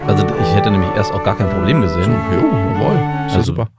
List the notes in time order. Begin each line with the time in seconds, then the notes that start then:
0.00 D3 A3 F#4 D5
0.34 E3 G4
0.67 F#3 D4 A4
1.37 G3 B4 E5
2.08 A3 C#4 A4
2.74 D3 D4 F#5
3.09 C#4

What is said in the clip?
Also ich hätte nämlich erst auch gar kein Problem gesehen. So, jo, jawohl. Ist ja also, super.